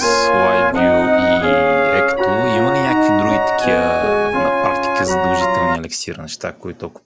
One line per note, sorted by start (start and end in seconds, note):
0.00 0.71 A#3
0.00 0.72 F4
0.00 0.73 C#5
0.00 0.73 G#5
0.71 1.43 C4
0.71 1.40 D#4
0.71 1.43 D#5
0.71 1.43 F#5
1.40 2.12 G#4
1.40 2.87 C#5
1.40 2.15 F5
1.47 2.17 C#4
2.17 2.53 F#4
2.17 4.33 F#4
2.17 3.60 A#5
2.53 2.85 F4
2.85 3.21 D#4
2.85 4.33 D#5
3.27 3.63 C#4
3.60 3.99 B3
3.60 5.05 G#5
4.01 4.33 G#3
4.33 5.05 C#4
4.33 5.05 F4
4.33 5.76 C#5
5.05 5.76 F#3
5.05 5.41 F#4
5.05 5.76 A#5
5.41 5.76 F4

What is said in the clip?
LiveView и Ecto, има ли някакви други такива на практика задължителни елексира неща, които ако